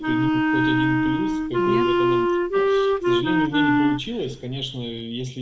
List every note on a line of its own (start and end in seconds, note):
0.00 1.50 D#4
1.51 2.50 F4
2.50 3.00 G4
3.00 3.22 F4
3.22 3.47 D#4
3.48 3.98 D4